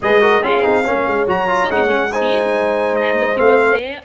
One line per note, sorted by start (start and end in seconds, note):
0.01 0.42 G#3
0.01 0.20 G#4
0.01 0.21 B4
0.01 0.43 D#5
0.20 0.42 F#4
0.20 0.42 A#4
0.42 0.63 C#4
0.42 0.63 F4
0.42 0.83 G#4
0.42 1.27 F5
0.63 0.87 C4
0.63 0.84 D#4
0.83 1.07 A#3
0.83 1.27 C#4
0.83 2.10 C#5
1.07 1.27 G#3
1.27 1.69 F#3
1.27 1.48 F#4
1.27 1.70 A#5
1.48 1.69 F4
1.69 3.38 G#3
1.69 1.87 D#4
1.69 2.12 F#5
1.87 2.09 C#4
2.12 3.35 D#4
2.12 3.79 C5
2.12 2.96 G#5
2.96 3.38 D#5
3.35 3.79 A3
3.35 3.78 C4
3.35 3.79 F5